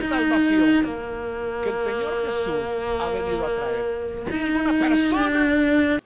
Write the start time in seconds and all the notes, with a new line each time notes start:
0.00 D#4
0.83 A#3
4.30 D#4
5.14 D4